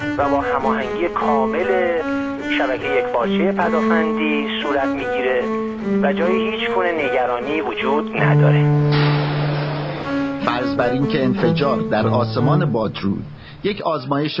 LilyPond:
\new Staff \with { instrumentName = "double bass" } { \time 4/4 \tempo 4 = 150 d'8 cis'8 b8 a8 gis4 a4 | b4 cis'4 d'4 b4 | g4 a2~ a8 d'8 | cis'8 b4 a4 g4 a8~ |
a8 ais4 b4 gis4 a8~ | a8 d2.~ d8~ | d4 cis'4 d'8 cis'8 b8 a8 | g8 e8 a4 a,4 d4 | }